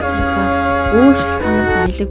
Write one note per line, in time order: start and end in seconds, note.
0.00 1.40 C#4
0.00 1.40 G#4
0.00 1.39 C#5
0.00 1.40 F5
1.39 1.86 D#4
1.39 1.86 F#4
1.39 1.63 B4
1.39 1.86 F#5
1.66 1.86 A4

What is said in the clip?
учраас та өөр шалтгаанаар баялаг